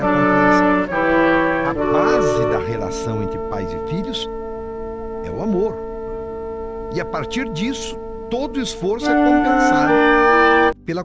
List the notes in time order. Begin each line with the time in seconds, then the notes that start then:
0.00 F#3 D4 A4 D5
0.86 E3 E4 G4 C#5
1.73 D3 F#4 A4 D5
2.57 A3 E5
2.63 C#4
8.99 D4 F#5
9.45 C4
9.85 A#3 D5 G5
10.28 E4